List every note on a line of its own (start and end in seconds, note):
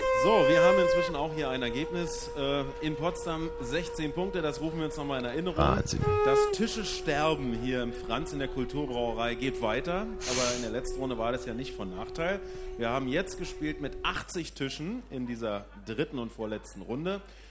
0.00 1.09 C5
1.09 6.00 A#4
6.00 6.52 G#4
6.52 14.15 F#4